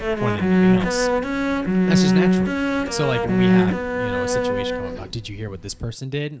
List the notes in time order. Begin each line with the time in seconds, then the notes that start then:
0.00 A3
0.17 G#3
0.40 F#3
0.83 B3
1.23 C#4
1.65 F#3
2.46 C#4
2.86 A#3
3.28 F#3
3.71 B3